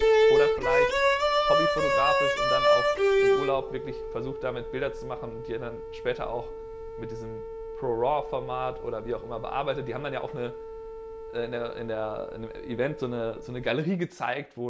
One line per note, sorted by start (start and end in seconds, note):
0.00 0.58 A4
0.62 0.90 B4
0.90 1.19 C#5
1.19 1.78 D5
1.78 2.36 C#5
2.36 2.96 D5
2.97 3.56 G4
3.56 13.66 A4